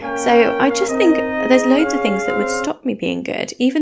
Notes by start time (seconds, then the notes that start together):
0.00 A#3 C#4 A#4 G5
0.69 F5
0.88 C4 D#4 D#5
1.37 G#4
1.78 C#4 F5
2.25 C4